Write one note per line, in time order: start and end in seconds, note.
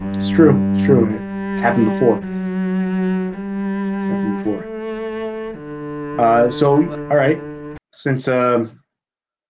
0.00 1.10 G2
1.10 2.21 G3
2.22 3.33 F#3
3.33 4.44 G3
4.45 5.54 A3
5.54 7.76 D3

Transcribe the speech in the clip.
it's true. It's true. It's happened before. It's happened before. Uh, so all right, since um,